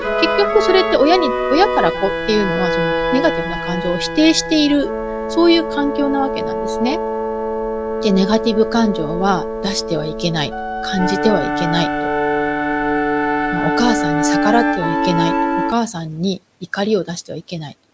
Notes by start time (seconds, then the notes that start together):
0.00 G#3 G#4 B4 E5
0.48 A3 C#5
0.97 B3 F#4 B4 D#5
1.93 E3 E4 G#5
4.77 A3 C#5 E5
10.49 F#5
10.97 D3 D4 A4
13.82 D4
14.30 G5
14.76 C#4 E4 A5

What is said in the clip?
結局それって親に、親から子っていうのはそのネガティブな感情を否定している、そういう環境なわけなんですね。で、ネガティブ感情は出してはいけない。感じてはいけないと。まあ、お母さんに逆らってはいけないと。お母さんに怒りを出してはいけないと。